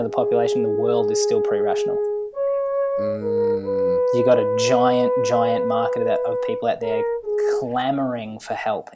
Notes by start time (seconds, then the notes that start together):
0.00 G#4
2.33 C#5
3.21 A#4
3.62 B4
6.81 A#4
7.23 G#4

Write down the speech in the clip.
of the population in the world is still pre-rational. Mm. You got a giant, giant market of, that, of people out there clamoring for help